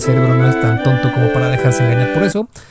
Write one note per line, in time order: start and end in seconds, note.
0.00 0.80 C4
0.00 0.76 E4
0.00 0.75 A4
0.00 0.39 E5
0.39 0.78 F#5
0.75 1.18 B3
0.75 1.54 D4
0.75 1.14 D5
0.75 2.32 G5
1.16 1.54 A3
1.16 1.55 C5
1.54 2.32 G3
1.54 1.93 E4
1.54 2.32 B4
1.93 2.31 D4